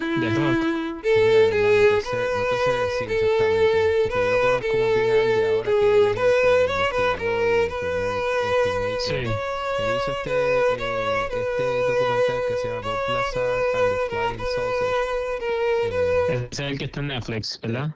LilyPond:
\new Staff \with { instrumentName = "violin" } { \time 4/4 \tempo 4 = 117 e'2 a'4 gis'4 | b'2 a'2 | b'4 a'2 gis'4 | b'4 cis''8 b'8 ais'4 b'4~ |
b'2 cis''2 | b'4 cis''4 b'2~ | b'4 cis''4 b'4. ais'8 | b'2 ais'4 b'4 | }